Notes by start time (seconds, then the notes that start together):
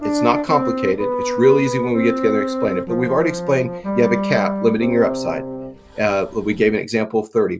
0.00 D4
0.46 C4
0.97 B3
1.92 C4
2.86 F3
3.83 G3
4.77 C3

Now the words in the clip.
It's not complicated. It's real easy when we get together and explain it. But we've already explained you have a cap limiting your upside. Uh, we gave an example of 30.